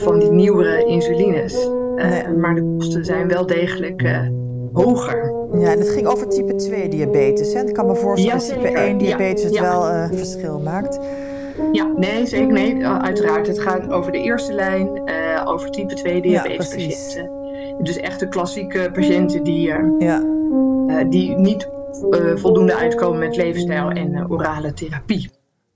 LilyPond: \new Staff \with { instrumentName = "tuba" } { \time 4/4 \tempo 4 = 79 gis4 ais4 b4 e4 | fis4~ fis16 b,4 b8 ais8 gis8.~ | gis16 g4 gis4 ais4 b8.~ | b16 gis4 fis4 cis'4 dis'8 cis'16~ |
cis'16 c'4 gis4 cis'4.~ cis'16~ | cis'1~ | cis'4 d'4 dis'4 c'4 | cis'4 g8 a8 ais4 f4 | }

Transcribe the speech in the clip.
van die nieuwere insulines. Uh, nee. Maar de kosten zijn wel degelijk hoger. Ja, en het ging over type 2 diabetes. Hè? Ik kan me voorstellen ja, dat type 1 diabetes ja, het ja. wel verschil maakt. Ja, nee, zeker nee, uiteraard. Het gaat over de eerste lijn, over type 2 diabetes patiënten. Dus echt de klassieke patiënten die, ja. die niet voldoende uitkomen met leefstijl en orale therapie.